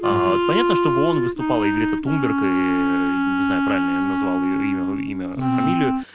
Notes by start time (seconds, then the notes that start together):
0.00 F4
1.35 D#4
2.02 C#4
5.36 C4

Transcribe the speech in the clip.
А, понятно, что в ООН выступала и Грета Тумберг, и, не знаю, правильно я назвал ее имя, имя угу. фамилию,